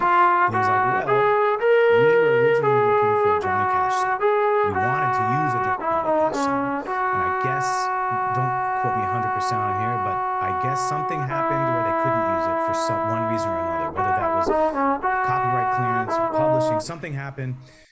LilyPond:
\new Staff \with { instrumentName = "trombone" } { \time 4/4 \tempo 4 = 114 f'4 fis'4 gis'4 ais'4~ | ais'4 gis'4. fis'4. | gis'4 fis'2 e'8 dis'8 | cis'4 fis'2.~ |
fis'1~ | fis'4. e'2~ e'8~ | e'2~ e'8 fis'8 e'8 dis'8 | cis'8 fis'2 e'8 dis'4 | }